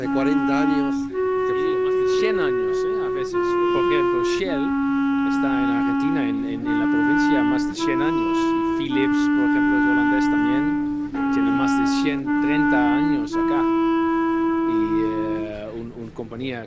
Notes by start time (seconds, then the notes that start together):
0.00 C#4
1.10 F#4
3.30 F4
4.43 C#4
6.62 D4
7.76 E4
8.87 D4
11.10 C#4
12.22 D4
13.29 E4